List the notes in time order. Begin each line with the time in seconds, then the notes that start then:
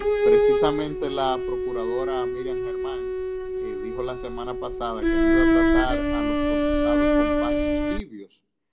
0.00 G#4
0.85 F#4
5.02 E4
5.88 D4